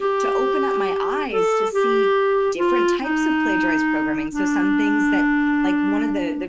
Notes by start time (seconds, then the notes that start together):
0.00 G4
1.31 A4
1.72 G4
2.56 F4
3.00 D#4
4.32 D4